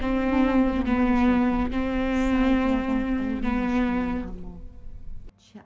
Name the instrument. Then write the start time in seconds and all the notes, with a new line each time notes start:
viola
0.00 C4
0.85 B3
1.71 C4
3.42 B3